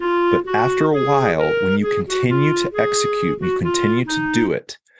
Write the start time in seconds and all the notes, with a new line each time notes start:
0.00 F4
0.43 F#4
0.91 G#4
1.36 A#4
1.80 G#4
2.06 F#4
2.27 F4
2.71 G#4
3.38 F#4
3.61 F4
4.04 D#4